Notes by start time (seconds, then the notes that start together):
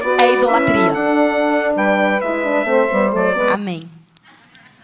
0.00 B3 F#4 B4 D5
0.47 C#4 E4 E5
0.72 A4
0.93 D4 F#5
1.75 G3 B4 G5
2.20 G#3 E4 E5
2.44 D4
2.63 A3 C4
2.70 C5
2.90 G3 B3
3.10 F#3 A3 D5
3.34 G#3 B3 B4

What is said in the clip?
é idolatria. Amém.